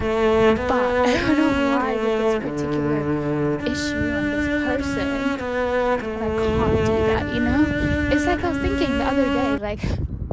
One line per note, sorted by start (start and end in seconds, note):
0.00 0.56 A3
0.56 1.16 B3
1.21 1.80 C#4
1.80 2.40 A3
2.43 3.59 D3
3.59 4.79 D4
4.79 5.39 C#4
5.39 5.99 B3
6.01 7.18 A3
7.18 8.38 D4
8.41 9.58 C#4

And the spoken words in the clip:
But I don't know why with this particular issue and this person, that I can't do that, you know? It's like I was thinking the other day, like